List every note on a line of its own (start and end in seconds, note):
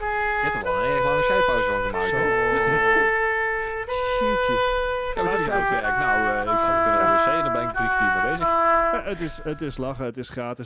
0.00 0.64 G#4
0.64 1.93 B4
1.93 3.87 A4
3.87 5.16 B4
5.16 5.48 A4
5.50 5.82 G4
5.82 6.45 F#4
6.45 7.73 E4
7.73 8.38 F#4
8.39 9.04 E4